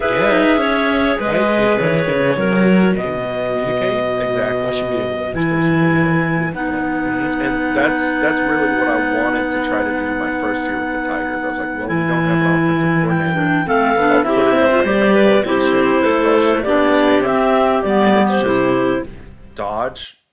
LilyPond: <<
  \new Staff \with { instrumentName = "clarinet" } { \time 4/4 \tempo 4 = 101 e''2 dis''4 cis''4~ | cis''4 dis''2.~ | dis''4 gis''2 fis''4~ | fis''1~ |
fis''1 | gis''2 g''4 f''4 | e''4 d''4 c''2 | d''4 e''4 d''8. c''4~ c''16 | }
  \new Staff \with { instrumentName = "clarinet" } { \time 4/4 b'4 cis''4 b'2 | ais'4 b'2.~ | b'1~ | b'1~ |
b'1~ | b'2. a'4 | g'8 c''4 b'8 g'4 a'4 | g'1 | }
  \new Staff \with { instrumentName = "clarinet" } { \time 4/4 gis'1 | fis'1~ | fis'4 e'2 dis'4~ | dis'1~ |
dis'1 | e'2~ e'8 d'8 c'8 d'8 | e'8. f'16 g'4 e'2 | d'4 c'4 b4 e'4 | }
  \new Staff \with { instrumentName = "cello" } { \time 4/4 e'8 dis'8 cis'4 gis4 e8 cis8 | fis4 b,2.~ | b,4 e2 b4~ | b1~ |
b1 | e2. a8 b8 | c'4 g4 c'4 a4 | b4 c'4 g4 c4 | }
>>